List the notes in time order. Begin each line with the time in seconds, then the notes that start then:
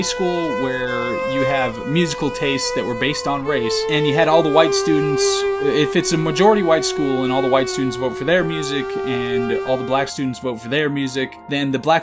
0.00 B4
0.86 C5
1.71 B4
3.44 A4
4.29 G4
5.96 F#4
8.37 G4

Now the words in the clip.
school where you have musical tastes that were based on race and you had all the white students, if it's a majority white school and all the white students vote for their music and all the black students vote for their music, then the black